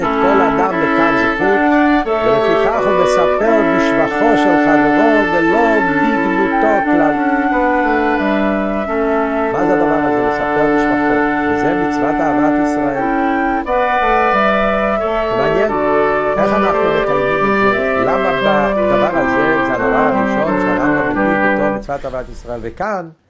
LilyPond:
<<
  \new Staff \with { instrumentName = "flute" } { \time 4/4 \tempo 4 = 88 a'4 e''4 fis''4 e''4 | d''4 e''4 fis''4. a''8~ | a''4. g''8 fis''2 | e''2 fis''2~ |
fis''2. g''4 | fis''4 e''2 d''4~ | d''2 e''4 d''4 | c''2. b'4 | }
  \new Staff \with { instrumentName = "oboe" } { \time 4/4 e'4 a'4. d''8 cis''4 | b'4 a'2.~ | a'2. b'4~ | b'4 a'2.~ |
a'1 | d''2 cis''4 a'4 | b'8 c''8 d''4. c''4 b'8 | g'4 fis'8 g'8 a'8 fis'8 g'4 | }
  \new Staff \with { instrumentName = "clarinet" } { \time 4/4 cis'4 e'4 d'4 a'8 g'8 | fis'4 e'4 d'2 | e'8 d'8 e'4 d'2~ | d'4 cis'4 d'2~ |
d'2. e'4 | b'2 a'8 g'8 fis'4 | g'2.~ g'8 f'8 | e'4 c'4 d'2 | }
  \new Staff \with { instrumentName = "bassoon" } { \time 4/4 a4 cis'4 d'4 a4 | b4 cis'4 d'2 | cis'2 d'8 cis'8 b8 a8 | g4 a4 d2~ |
d2 d'4 cis'4 | b8 a8 g4 a4 d4 | g8 a8 b8 g8 c'4 g4 | c4 a8 g8 fis8 d8 g4 | }
>>